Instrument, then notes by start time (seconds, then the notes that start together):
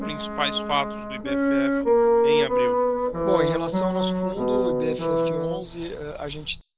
bassoon
0.00 G#3
1.23 C#4
1.84 A#3
2.47 B3
3.13 E3
3.71 F#3
4.35 B2
4.97 E3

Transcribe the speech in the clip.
principais fatos do IBFF em abril? Bom, em relação ao nosso fundo, o IBFF 11, eh, a gente